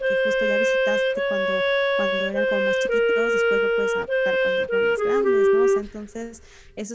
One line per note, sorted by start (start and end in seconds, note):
0.00 1.15 C5
1.15 2.31 C#5
2.32 2.88 C5
2.88 4.05 A#4
4.08 4.66 C5
4.68 4.97 A#4
4.97 5.23 G#4
5.23 5.81 G4